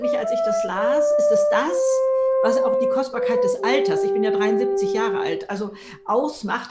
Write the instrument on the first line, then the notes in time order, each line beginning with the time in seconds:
horn
0.00 D5
0.22 E5
0.74 D5
1.67 C5
3.12 B4
3.58 G4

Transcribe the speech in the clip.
mich, als ich das las, ist es das, was auch die Kostbarkeit des Alters, ich bin ja 73 Jahre alt, also ausmacht,